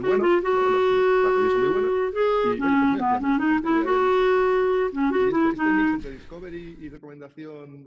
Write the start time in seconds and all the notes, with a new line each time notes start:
0.00 F#4
0.20 F4
0.42 F#4
2.12 G#4
2.57 C#4
2.97 B3
3.19 C#4
3.38 D#4
3.62 E4
3.84 F#4
4.91 C#4
5.11 F#4
5.31 E4
5.55 D#4